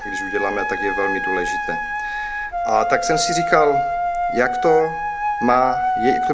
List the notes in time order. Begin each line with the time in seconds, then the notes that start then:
0.00 G#5
2.51 F5
4.42 F#5
4.80 G#5
5.59 F#5